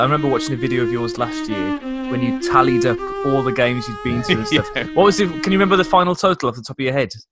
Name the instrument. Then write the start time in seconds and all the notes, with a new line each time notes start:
viola
0.01 D#4
0.57 F4
1.19 D#4
1.48 D4
1.81 C4
2.40 F4
2.98 G4
3.61 G#4
4.78 D#4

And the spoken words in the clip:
I remember watching a video of yours last year when you tallied up all the games you'd been to and stuff. Yeah. What was it? Can you remember the final total off the top of your head?